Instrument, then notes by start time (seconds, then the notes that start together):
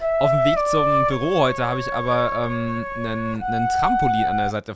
flute
0.00 E5
0.56 D5
1.10 C#5
3.38 F#5